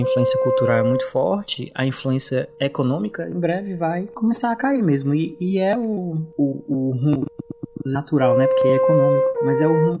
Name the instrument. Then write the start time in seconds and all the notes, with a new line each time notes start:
horn
0.00 C5
1.12 A#4
8.18 C5
9.35 A#4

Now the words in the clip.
influência cultural é muito forte, a influência econômica em breve vai começar a cair mesmo. E, e é o, o, o rumo natural, né? Porque é econômico. Mas é o rumo